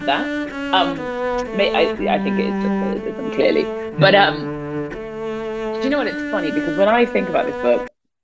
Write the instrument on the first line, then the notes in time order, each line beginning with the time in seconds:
cello
0.00 D4
0.50 C#4
0.96 B3
1.46 A3
1.99 G3
2.96 A3
3.92 D3
4.93 A3
5.91 D4
6.89 B3